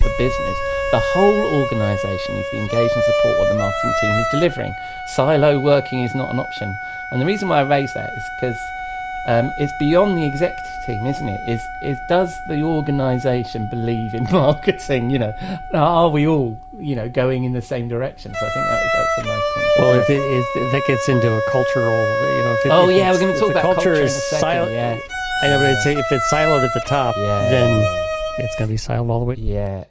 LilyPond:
\new Staff \with { instrumentName = "violin" } { \time 4/4 \tempo 4 = 67 cis''2. d''4 | e''4 fis''2.~ | fis''1~ | fis''1~ |
fis''1~ | fis''8 e''4 d''4 cis''4.~ | cis''1 | fis''4 e''4 dis''2 | }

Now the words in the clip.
the business. The whole organization needs to be engaged and support what the marketing team is delivering. Silo working is not an option. And the reason why I raise that is because um, it's beyond the executive team, isn't it? Is is does the organisation believe in marketing? You know, are we all you know going in the same direction? So I think that was, that's a nice point as well. well it, it, that gets into a cultural you know if it, Oh, if yeah, we're gonna talk about culture in a second, silo- yeah. I know but it's, if it's siloed at the top yeah, then it's going to be siloed all the way Yeah,